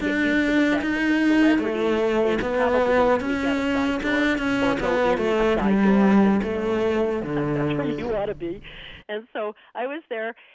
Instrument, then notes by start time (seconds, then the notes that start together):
cello
0.00 D4
0.81 D#4
1.58 A3
2.41 B3
3.20 C#4
4.03 D4
4.38 C#4
4.80 B3
5.17 A3
5.60 G3
6.42 A3
7.22 D3